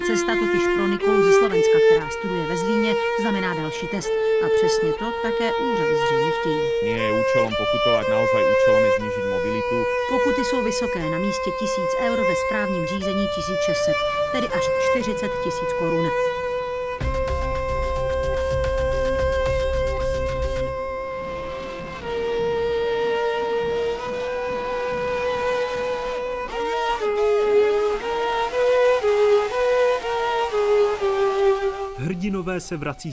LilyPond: \new Staff \with { instrumentName = "violin" } { \time 4/4 \tempo 4 = 60 f'4 g'8 a'8 ais'2 | a'4 ais'2 c''8 d''8 | c''4 b'2 c''4~ | c''4 d''4. c''8 b'4~ |
b'4 c''2.~ | c''2 ais'2 | b'2~ b'8 ais'8 gis'4 | ais'8 b'8 gis'8 b'8 ais'8 gis'8 g'4 | }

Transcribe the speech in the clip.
cesta totiž pro Nikolu ze Slovenska, která studuje ve Zlíně, znamená další test. A přesně to také úřady zřejmě chtějí. Nie je účelom pokutovať, naozaj účelom je znížiť mobilitu. Pokuty jsou vysoké, na místě 1000 eur, ve správním řízení 1600, tedy až 40 tisíc korun. Hrdinové se vrací